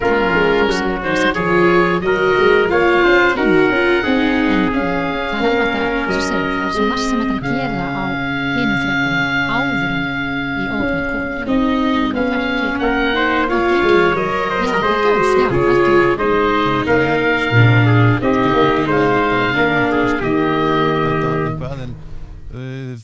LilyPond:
<<
  \new Staff \with { instrumentName = "oboe" } { \time 4/4 \tempo 4 = 89 ais'4. c''8 cis''4 dis''4 | f''4 fis''2 f''4~ | f''4 dis''2 f''4~ | f''1~ |
f''4 dis''4 f''4 fis''4 | f''4 dis''2 cis''4 | dis''4 f''2 dis''4 | f''2 dis''2 | }
  \new Staff \with { instrumentName = "trumpet" } { \time 4/4 f'4 fis'4 gis'4 ais'4 | cis''8 c''8 ais'4 gis'2 | ais'2 gis'2~ | gis'1~ |
gis'2. ais'8 c''8 | cis''4. c''16 ais'16 c''4 gis'4 | c''4 ais'4. gis'8 g'4 | c''4 ais'8 gis'8 g'2 | }
  \new Staff \with { instrumentName = "viola" } { \time 4/4 cis'4. dis'8 f'4 fis'4 | f'4 fis'8 f'8 dis'4 cis'4~ | cis'2 c'4 cis'4~ | cis'1~ |
cis'4 dis'4 cis'4. dis'8 | f'4 ais'4 gis'8 fis'8 f'4 | dis'2 d'4 dis'4~ | dis'4 d'4 ais2 | }
  \new Staff \with { instrumentName = "tuba" } { \time 4/4 ais8 gis8 fis4 f4 fis8 gis8 | ais8 cis'8 dis'8 cis'8 c'4 cis'4 | ais4 fis4 gis4 cis4~ | cis1 |
cis'4 c'4 b4 ais4~ | ais8 gis8 fis4 gis4 cis4 | gis4 ais4 ais,4 c'8 ais8 | gis4 ais4 dis2 | }
>>